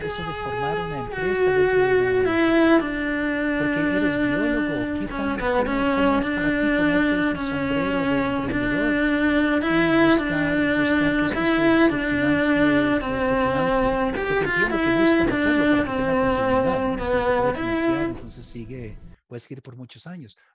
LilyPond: \new Staff \with { instrumentName = "cello" } { \time 4/4 \tempo 4 = 106 gis'2 fis'2 | e'4 d'2.~ | d'4 cis'8 b8 cis'4 d'4~ | d'4 cis'2 d'4~ |
d'4 e'4 d'2 | e'4 d'2 c'4~ | c'4 g'8 f'8 e'4 d'4 | c'2 b4 e'4 | }